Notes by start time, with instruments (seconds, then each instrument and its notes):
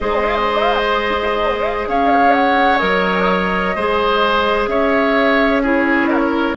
0.00 bassoon G#3, clarinet G#4, oboe C5, flute D#5
1.87 bassoon C#4, oboe C#5, flute F5
2.33 flute F#5
2.78 bassoon F#3, clarinet A#4, flute D#5
3.75 bassoon G#3, clarinet G#4, oboe C5
4.67 bassoon C#4, oboe C#5, flute E5
5.62 clarinet E4, oboe G#4, flute C#5
6.09 oboe A#4